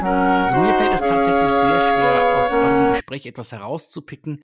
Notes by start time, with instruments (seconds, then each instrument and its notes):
0.00 bassoon F#3, clarinet C#4, oboe A#4, flute F#5
0.49 bassoon D#4, clarinet F#4, oboe C5
0.98 bassoon C#4, clarinet G#4, oboe C#5, flute F5
2.00 bassoon B3
2.48 bassoon A#3, clarinet C#4, flute F#5